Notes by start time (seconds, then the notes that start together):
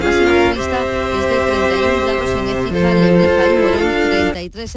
0.00 C#4 F4 G#4 F5
0.25 A#4
0.54 C4 G4 C5 E5
2.18 C3
2.69 F3 F4 A4 C5
3.26 F4
3.54 E4
3.78 D4 F5